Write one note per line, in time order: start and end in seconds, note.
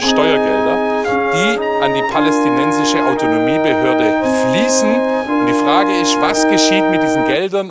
0.00 1.07 C4
0.00 1.06 D#4
0.00 2.12 G#4
0.00 1.04 G#5
1.04 1.56 C#4
1.04 2.14 C#4
1.04 1.57 F5
1.56 2.09 D#4
1.56 2.12 A#5
2.11 3.16 D4
2.11 3.16 F4
2.11 4.19 A#4
2.11 3.17 G#5
3.16 5.26 D#4
3.16 4.21 D#4
3.16 4.22 G5
4.19 5.25 C4
4.19 5.25 C5
4.19 6.33 G#5
5.25 6.30 D4
5.25 6.30 F4
5.25 7.36 A#4
6.30 7.36 D#4
6.30 7.36 G5